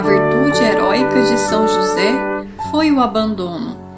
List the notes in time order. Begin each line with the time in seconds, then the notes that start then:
0.00 D3 A3 F#4 D5
0.50 F#3 D4 A4
0.97 G3 G4 B4
1.47 F#3 A4
1.96 G3 B4
2.18 G4